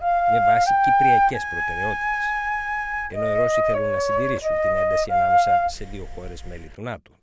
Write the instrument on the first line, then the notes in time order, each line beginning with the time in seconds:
flute
0.00 F5
0.65 G5
1.32 G#5
3.13 D#5
3.74 C#5
4.41 D#5
5.08 F5